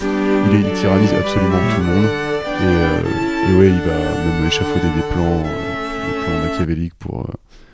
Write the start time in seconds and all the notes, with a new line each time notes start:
0.00 G3 B3 D4 G4
0.60 F#3 D4 A4 D5
1.22 G3 G4 B4
1.50 C#5 E5
1.79 D3 A4 D5 F#5
2.43 B3 D4 G5
3.00 C#4 E4 A4 A5
3.63 D4 F#5
4.24 D3
5.43 A3 C#4 E5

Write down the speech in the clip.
Il, est, il tyrannise absolument Mm. tout le monde. Et, euh, et ouais, il va même échafauder des plans, euh, des plans machiavéliques pour,